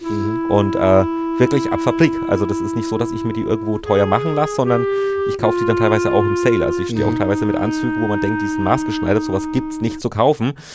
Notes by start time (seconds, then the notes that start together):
0.00 E4
3.83 G#4
4.63 G4
5.39 F4
6.92 D#4